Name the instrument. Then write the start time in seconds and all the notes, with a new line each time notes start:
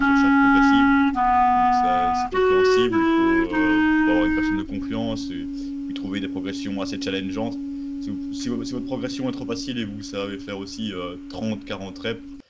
clarinet
0.00 C#4
1.13 B3
2.32 F#4
2.88 E4
3.50 D#4
4.63 C#4